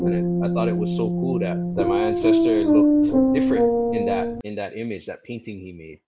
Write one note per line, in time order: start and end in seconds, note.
0.00 1.76 F3
1.78 2.21 F4
2.21 2.65 E4
2.65 3.09 D4
3.12 3.55 C4
3.55 4.41 A#3